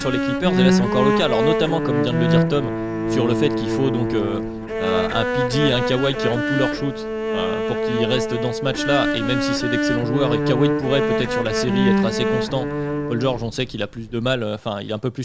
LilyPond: \new Staff \with { instrumentName = "cello" } { \time 4/4 \tempo 4 = 144 cis'4 fis4 gis4 a4 | d4 e4 a,2~ | a,2.~ a,16 a8.~ | a16 b4 a8 b8 cis'8 a8 d'8.~ |
d'16 a2.~ a8.~ | a4 d'4 cis'4 d'4 | d2 a4 b8 a8 | g4 a4 d2 | }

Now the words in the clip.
sur les Clippers, et là, c'est encore le cas. Alors, notamment, comme vient de le dire Tom, sur le fait qu'il faut donc. Euh, un PG et un Kawhi qui rentrent tous leurs shoots pour qu'ils restent dans ce match-là, et même si c'est d'excellents joueurs, et Kawhi pourrait peut-être sur la série être assez constant, Paul George, on sait qu'il a plus de mal, enfin, il est un peu plus